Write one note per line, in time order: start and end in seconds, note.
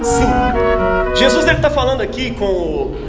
0.00 0.26 A#3
0.00 0.50 C#4
0.00 0.26 A#4
0.00 0.53 F#5
0.26 0.52 G#3
0.26 0.52 B4
0.50 0.78 A#3
0.50 1.54 F#4
0.50 0.78 C#5
0.50 1.05 E5
0.78 1.03 F#3
0.78 1.03 A#4
1.03 1.55 B3
1.03 1.56 B4
1.03 1.57 D#5